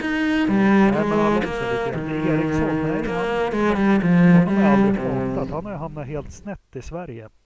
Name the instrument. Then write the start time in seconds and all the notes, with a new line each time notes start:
cello
0.00 D#4
0.48 G3
0.93 G#3
1.44 A#3
1.94 D#3
3.06 A#3
3.52 G#3
3.76 G3
4.02 F3
4.47 G3
4.97 C3